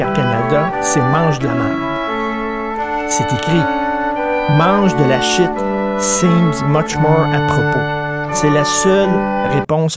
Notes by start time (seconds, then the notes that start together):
0.00 G3 E4 G4 B4
0.34 A3 C#5
0.69 B3 D4 D5
1.38 C#4 E4 E5
2.07 A3 A4
2.75 D4 F#5
3.48 C#4
4.15 B3 B4 G5
4.81 A3 F#4 F#5
5.53 G3 B4 E5
6.22 A3 C#4 A4
6.90 D3 D4 F#5
8.28 F#3 D5
8.95 G3 G4 B4